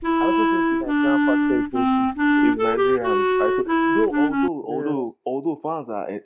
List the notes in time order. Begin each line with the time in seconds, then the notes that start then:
0.02 E4
0.85 D4
1.71 C4
2.15 D4
2.56 A4
2.76 G4
3.01 F#4
3.64 E4
4.09 D4
4.29 C#4